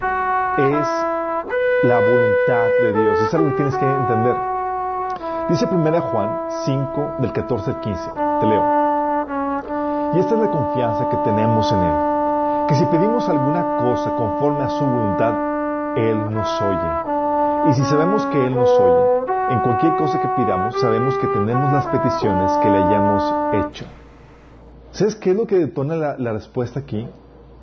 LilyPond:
\new Staff \with { instrumentName = "trombone" } { \time 4/4 \tempo 4 = 81 fis'4 e'4 b'2 | a'8 g'8 fis'2 e'4~ | e'2. d'4~ | d'8 cis'8 d'2.~ |
d'1~ | d'2 e'4 d'4 | cis'4 b4 fis'2 | g'4 fis'8 e'8 d'2 | }